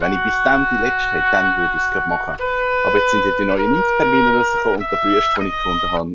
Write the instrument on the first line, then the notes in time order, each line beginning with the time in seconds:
oboe
0.00 F#4
2.39 B4
3.57 A#4
4.79 E5
5.39 D#5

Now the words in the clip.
Wenn ich bis dann die letzte hätte, dann würde ich es gerne machen. Aber jetzt sind ja die neuen Impftermine rausgekommen und der früheste, den ich gefunden habe,